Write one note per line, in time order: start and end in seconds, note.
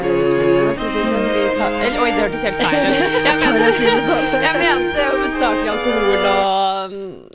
0.00 0.76 C#3
0.00 0.73 F4
0.00 0.77 G#4
0.00 0.77 C#5
0.73 1.14 C4
0.73 1.87 D#4
0.73 1.91 C5
0.73 1.53 D#5
1.16 1.53 A#3
1.54 1.90 G#3
1.54 2.31 F5
1.90 2.28 A#3
1.90 2.27 D4
1.90 5.32 A#4
2.27 4.94 D#3
2.27 4.54 D#4
2.27 5.69 G5
4.54 4.92 F4
4.95 5.68 D#4
4.95 5.31 G4
5.31 6.44 G#4
5.31 5.67 C5
5.67 6.44 B3
5.67 6.43 D5
5.67 6.44 F5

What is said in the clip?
rusmidlene, for å si det sånn. Vi tar Eller oi, det hørtes helt feil ut. For å si det sånn. Jeg mente hovedsakelig alkohol og mm,